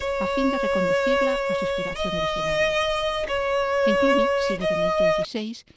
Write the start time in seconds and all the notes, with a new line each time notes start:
0.00 C#5
1.95 D#5
3.28 C#5
4.61 D#5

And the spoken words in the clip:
a fin de reconducirla a su inspiración originaria. En Cluny, sigue Benedicto XVI,